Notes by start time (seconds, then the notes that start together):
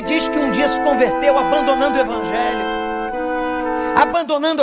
0.00 C4 E4 A4 E5
0.56 F#5
1.03 B3 B4 G5
2.09 A3 C5 F#5
3.10 B3 D#4 B4
3.63 A4